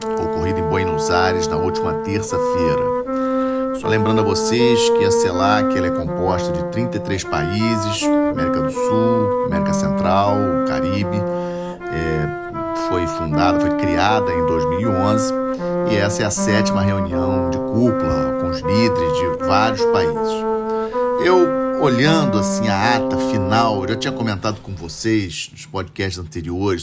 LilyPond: \new Staff \with { instrumentName = "bassoon" } { \time 4/4 \tempo 4 = 79 a2. b4 | c'4 a4 ais4 c'4 | f4. f'8 e'8 d'8 c'8 b8~ | b8 g4 c'4 f4 f'8~ |
f'8 e'4 d'4 b4 c'8~ | c'8 f4 g4 c4 c'8~ | c'8 b4 c'8 ais8 a4 b8 | c'4 g4 c2 | }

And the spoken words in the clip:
ocorrida em Buenos Aires na última terça-feira. Só lembrando a vocês que a CELAC ela é composta de 33 países, América do Sul, América Central, Caribe, é, foi fundada, foi criada em 2011 e essa é a sétima reunião de cúpula com os líderes de vários países. Eu, olhando assim a ata final, eu já tinha comentado com vocês nos podcasts anteriores